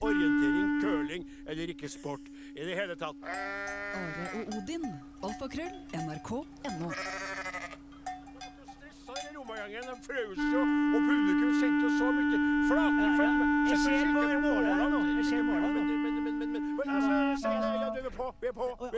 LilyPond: \new Staff \with { instrumentName = "clarinet" } { \time 4/4 \tempo 4 = 107 d'2 cis'2~ | cis'1~ | cis'1~ | cis'1~ |
cis'2~ cis'8 d'4.~ | d'1~ | d'1~ | d'2 cis'4 a4 | }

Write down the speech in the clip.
orientering, curling eller ikke sport i det hele tatt. Are og Odin. Alfakrøll. NRK.no. I frøs jo, og publikum sendte jo så mye. Flaten følg med! Jeg ser på målene. nå. Jeg ser målet Ja, nå. Men, men, men, men, men, men altså, si det. Ja, du er på. Vi er på. Vi